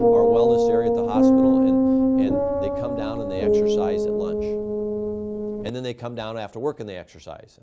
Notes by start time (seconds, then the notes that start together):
0.00 A#3
1.14 C4
2.29 C#4
3.39 G#3